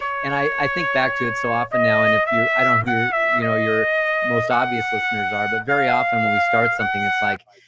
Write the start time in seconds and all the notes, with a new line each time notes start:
0.00 C#5
1.71 D#5
2.26 E5
2.86 F#5
3.12 E5
3.41 D#5
4.49 F#5
5.68 F5
6.78 F#5